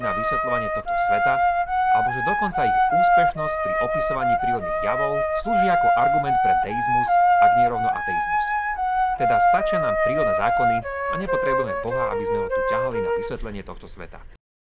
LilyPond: \new Staff \with { instrumentName = "flute" } { \time 4/4 \tempo 4 = 144 dis''2 f''2 | fis''4 gis''4 fis''4 f''4 | dis''2 f''8 fis''8 dis''4~ | dis''4 f''2 fis''4 |
gis''4 f''4. fis''8 gis''4~ | gis''4 fis''4 f''4 dis''4~ | dis''4 f''4 cis''4 c''4 | cis''8 c''8 ais'4 c''4 ais'4 | }